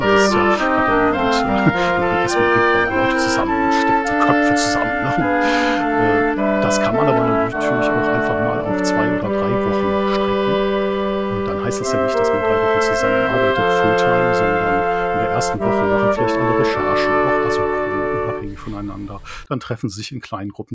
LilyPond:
<<
  \new Staff \with { instrumentName = "flute" } { \time 4/4 \tempo 4 = 104 d''4 dis''4 f''2 | g''2 a''4 f''4~ | f''2. e''4~ | e''4 d''2.~ |
d''1~ | d''8 e''2. f''8~ | f''2. e''8 d''8 | cis''4 d''2. | }
  \new Staff \with { instrumentName = "oboe" } { \time 4/4 ais'8 a'8 g'4 c''8 ais'4 a'8 | d''4 c''8 ais'8 a'2~ | a'4 gis'4 a'4 b'4 | a'8 e'8 fis'2 a'4 |
b'1~ | b'8 c''2.~ c''8~ | c''2. ais'4 | a'1 | }
  \new Staff \with { instrumentName = "clarinet" } { \time 4/4 g'8 f'8 dis'8 d'8 c'4 f'4~ | f'4 e'2 d'4~ | d'1 | cis'4 a2 d'4 |
g'1~ | g'4. a'4 ais'8 g'8 a'8~ | a'2. g'4 | e'4 fis'2. | }
  \new Staff \with { instrumentName = "bassoon" } { \time 4/4 g4 c'8 ais8 a8 g8 f4 | ais4 c'4 cis'4 d'4~ | d'4 b4 a4 g4 | a4 d2 fis4 |
g1~ | g8 c'8 ais8 a4 c'4 f8~ | f2. g4 | a4 d2. | }
>>